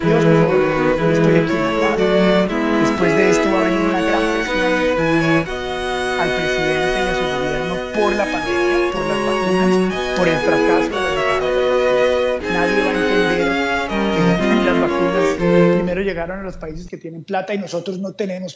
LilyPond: <<
  \new Staff \with { instrumentName = "violin" } { \time 4/4 \tempo 4 = 121 b'2. cis''4 | d''4 e''2. | fis''2 gis''4 fis''4~ | fis''1 |
gis''2 ais''2 | gis''2 fis''8 e''8 dis''4~ | dis''4 gis''4 fis''4 f''4 | dis''2 cis''4 c''4 | }
  \new Staff \with { instrumentName = "violin" } { \time 4/4 e'4 fis'4 e'2 | fis'4 e'4 gis'4 cis''4~ | cis''4 b'4. cis''8 dis''4~ | dis''1~ |
dis''4 cis''2. | dis''4 gis'4 cis''4 b'4~ | b'4 gis'2. | ais'4 f'4. g'8 a'4 | }
  \new Staff \with { instrumentName = "viola" } { \time 4/4 gis4 fis8 b8 gis4 a4~ | a4 b4 e'2~ | e'4 dis'4 e'4 fis'4~ | fis'1 |
f'8 dis'8 f'4 fis'2~ | fis'4 e'4 fis'2~ | fis'4 dis'2 cis'4~ | cis'4 c'4 cis'8 dis'8 f'4 | }
  \new Staff \with { instrumentName = "cello" } { \time 4/4 e4 dis4 e4 a8 gis8 | fis4 gis4 cis'8 b8 a8 gis8 | a4 b4 e4 b4~ | b1~ |
b4 ais4 gis4 fis4 | b2 ais4 b4~ | b4 c'2 cis'4 | g8 f8 g8 a8 ais4 f4 | }
>>